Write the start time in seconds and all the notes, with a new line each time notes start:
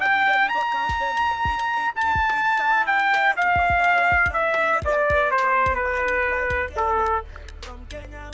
0.00 G5
0.48 A#5
1.95 A5
2.86 G5
3.36 F5
4.33 E5
4.84 D5
5.31 C5
5.75 B4
6.76 A4